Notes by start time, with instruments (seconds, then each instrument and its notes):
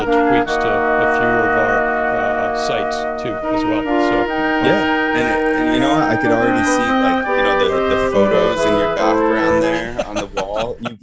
0.00 bassoon A#3, clarinet D4, oboe A#4, flute F5
0.25 oboe G#4
0.45 bassoon D#3, clarinet A#3, oboe F#4, flute D#5
3.41 bassoon D#4, clarinet D#4, oboe A#4
3.84 bassoon D4, clarinet F4, flute F5
4.25 bassoon D#4, clarinet D#4, flute G5
5.12 bassoon D#3
5.58 bassoon D#4
5.78 flute F5
5.97 flute G5
6.23 bassoon D4
6.38 bassoon C4, clarinet D4, oboe D#5
6.64 bassoon B3
6.82 clarinet C4, bassoon C4
7.23 bassoon B3, clarinet G4, oboe D5
7.67 bassoon C4, oboe C5, flute D#5
8.11 bassoon G3, oboe B4, flute D5
8.30 bassoon F3
8.55 bassoon E3, clarinet G#4, flute E5
8.97 bassoon A3, clarinet E4, flute C5
9.19 oboe A4
9.37 bassoon E3, flute B4
9.62 oboe G#4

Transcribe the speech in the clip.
of tweaks to a few of our uh, sites too as well. So yeah, and it, and you know what, I could already see like you know the the photos in your background there on the wall. You've